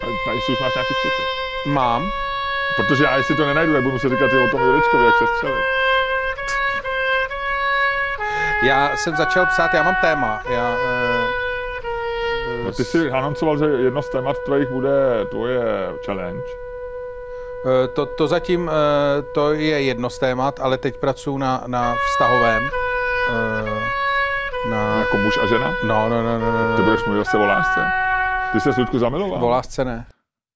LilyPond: \new Staff \with { instrumentName = "oboe" } { \time 4/4 \tempo 4 = 66 c''2 cis''2~ | cis''8 c''8 ais'4 c''4 cis''8 c''8 | cis''4 gis'4 fis'4. b'8~ | b'4 ais'4 b'2~ |
b'1~ | b'1 | cis''4 b'4 cis''4 b'4~ | b'4 ais'4 fis'2 | }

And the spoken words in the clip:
A jestli už máš nějaký vtipy? Mám. Protože já, jestli to nenajdu, tak budu muset říkat i o tom Jurečkovi, jak se střelil. Já jsem začal psát, já mám téma. Já, uh, No ty jsi anoncoval, že jedno z témat tvojich bude tvoje challenge. Eh, To, to zatím eh, to je jedno z témat, ale teď pracuji na, na vztahovém. eh, Na, Jako muž a žena? no, no, no, no, no. Ty budeš mluvit zase o lásce? Ty jsi se Slučku zamiloval? O lásce ne.